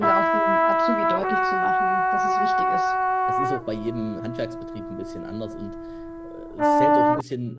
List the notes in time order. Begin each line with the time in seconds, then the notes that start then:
0.02 E4
1.22 F#4
3.59 E4
6.58 D4